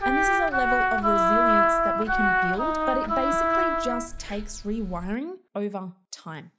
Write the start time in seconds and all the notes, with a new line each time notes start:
0.00 G4
0.51 F#4
1.02 E4
2.06 F#4
2.57 D#4
3.07 E4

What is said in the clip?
And this is a level of resilience that we can build, but it basically just takes rewiring over time.